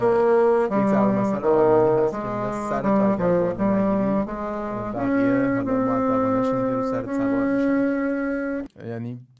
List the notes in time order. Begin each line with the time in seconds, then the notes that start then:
0.00 A#3
0.69 G3
1.41 D#3
2.11 G#3
2.82 G3
3.18 F3
3.58 G3
4.25 G#3
4.94 C#4
5.64 C4
7.05 C#4